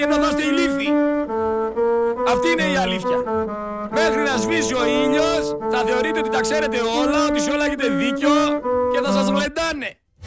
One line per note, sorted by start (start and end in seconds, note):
0.00 0.42 D4
0.42 0.84 C#4
0.84 1.27 D4
1.27 1.70 A3
1.75 2.15 A#3
2.15 2.57 B3
2.57 3.01 F#3
3.01 3.22 B3
3.25 3.46 A3
3.46 3.89 G#3
3.90 4.28 A3
4.28 4.71 A2
4.76 5.59 D3
5.59 6.88 A3
6.93 7.76 D4
7.76 8.20 C#4
8.20 8.61 D4
8.61 9.05 B3
9.05 9.45 G3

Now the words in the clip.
ενώ θα είστε ηλίθιοι. Αυτή είναι η αλήθεια. Μέχρι να σβήσει ο ήλιος θα θεωρείτε ότι τα ξέρετε όλα, ότι σε όλα έχετε δίκιο και θα σας γλεντάνε.